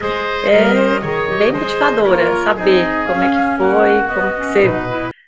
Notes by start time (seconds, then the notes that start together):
0.00 G#3 G#4 C5 D#5
0.51 G3 A#4
0.75 C5
1.01 D#3 G#4 C#5
1.29 G4
1.52 G#3 G#4 C5
2.03 A#3 F4 A#4 C#5
2.56 C4 D#4 G#4 D#5
3.06 C#4 F5
3.57 A#3 F#4 F#5
4.07 B3 D#5
4.35 C#4
4.61 B2 D#4 B4
4.89 E4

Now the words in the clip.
é bem motivadora, saber como é que foi, como que você